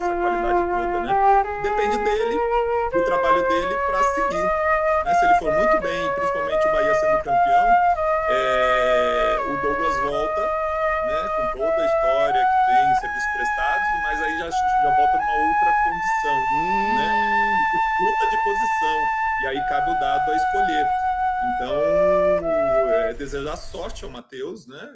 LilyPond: \new Staff \with { instrumentName = "flute" } { \time 4/4 \tempo 4 = 83 f'4. g'8 gis'4 ais'4 | c''4 cis''4 dis''4 f''8 dis''8 | cis''4 dis''4 f''4 dis''4~ | dis''4 cis''4 dis''2 |
e''4 fis''4 gis''2 | fis''4 gis''4 a''2~ | a''2. fis''4~ | fis''2 d''4 e''4 | }